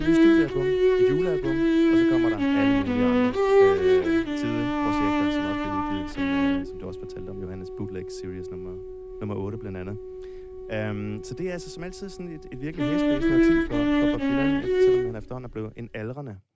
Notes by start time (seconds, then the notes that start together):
0.00 E4
0.49 F#4
1.44 E4
2.38 C#4
2.85 B3
3.33 G4
3.77 F#4
4.03 E4
4.25 D4
6.15 C#4
6.63 F#4
12.78 D4
13.20 E4
13.72 D4
14.18 C#4
14.62 F#4